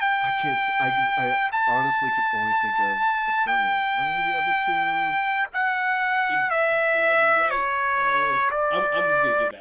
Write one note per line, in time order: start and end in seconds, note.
0.00 1.50 G5
1.52 3.47 A5
3.47 5.47 G5
5.53 6.50 F#5
6.50 7.50 E5
7.50 8.50 C#5
8.50 9.50 D5